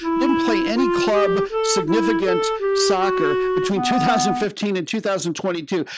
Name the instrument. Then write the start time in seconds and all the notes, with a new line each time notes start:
clarinet
0.00 E4
0.73 F4
1.10 G4
1.49 A4
1.85 E4
2.23 A4
2.59 G4
2.97 F#4
3.72 B3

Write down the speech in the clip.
Didn't play any club significant soccer between 2015 and 2022.